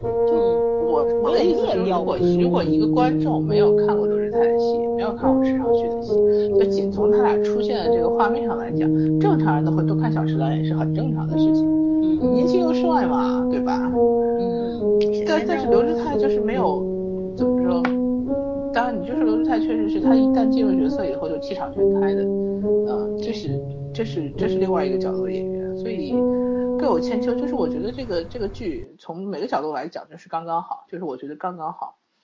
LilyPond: \new Staff \with { instrumentName = "tuba" } { \time 4/4 \tempo 4 = 69 ais2 fis8 f8 dis4 | gis4 ais4 c'8 ais8 gis8 g8 | gis4 ais4 dis2~ | dis4 dis'4 b2 |
ais4 gis4 ais8 gis8 fis4 | b4 cis'4 dis'4 c'4 | cis'4 g4 gis4 cis4 | fis2 b2 | }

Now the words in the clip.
就、嗯我我的意思是，如果如果一个观众没有看过刘志泰的戏，也没有看过池昌旭的戏，就仅从他俩出现的这个画面上来讲，正常人都会多看小池导演是很正常的事情。嗯年轻又帅嘛，对吧？嗯，但但是刘志泰就是没有嗯怎么说，当然你就是刘志泰确实是他一旦进入角色以后就气场全开的，嗯，这是这是这是另外一个角度的演员，所以各有千秋。就是我觉得这个这个剧从每个角度来讲就是刚刚好，就是我觉得刚刚好，